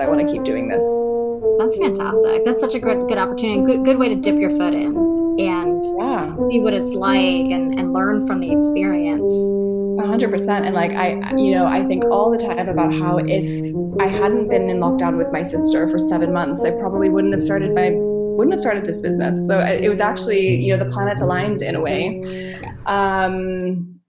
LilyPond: \new Staff \with { instrumentName = "tuba" } { \time 4/4 \tempo 4 = 85 d'8 c'8 ais4 a8 g8 a4 | b4 c'4 d'4 e'4 | f'4 b4 c'2 | d'4 g2. |
c'4 ais4 dis4. f16 g16 | gis8 ais8 c'8 cis'8 dis'4 cis'8 ais8 | dis'8 dis8 gis2 f4 | fis4 b,4 cis4 fis4 | }